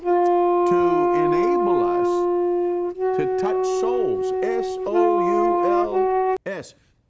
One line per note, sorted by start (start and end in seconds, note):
0.00 2.92 F4
2.92 4.88 F#4
4.88 5.86 F4
5.87 6.37 F#4